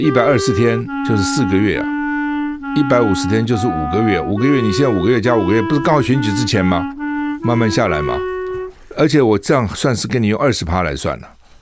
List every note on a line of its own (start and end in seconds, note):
0.00 0.83 G4
0.83 1.70 C#4
1.72 2.58 D4
2.58 3.45 C#4
3.48 4.34 B3
4.34 5.21 F#4
5.21 6.08 E4
6.09 6.49 D4
6.49 6.92 C#4
6.95 7.38 D4
7.38 7.82 E4
7.83 8.70 F#4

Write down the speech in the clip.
一百二十天就是四个月啊，一百五十天就是五个月，五个月你现在五个月加五个月，不是刚好选举之前吗？慢慢下来嘛。而且我这样算是跟你用二十趴来算了，